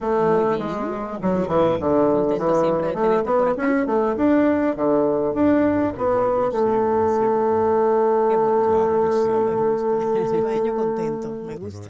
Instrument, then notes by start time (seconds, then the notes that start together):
bassoon
0.00 A3
0.58 G#3
1.22 F#3
1.47 E3
1.80 D3
2.38 E3
2.93 A3
3.25 B3
3.56 C#4
3.86 A3
4.16 D4
4.76 D3
5.33 D4
5.97 B3
6.51 A3